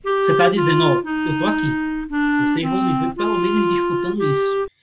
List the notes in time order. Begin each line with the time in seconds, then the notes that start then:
0.04 G4
0.54 F4
1.03 D#4
2.09 D4
2.61 C4
3.15 F4
4.16 G4